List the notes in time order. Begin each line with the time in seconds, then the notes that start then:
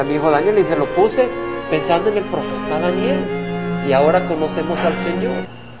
0.00 D#3 D#4 G4 A#4
0.56 C5
1.09 A#3 C#4 F4 C#5
1.67 G4
2.17 G#3 C4 G#4 D#5
2.73 F#3
3.25 F3 C#4 F5
4.34 F#3 A#4 D#5
4.88 F5
5.20 F#5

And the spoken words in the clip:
a mi hijo Daniel y se lo puse pensando en el profeta Daniel. Y ahora conocemos al Señor.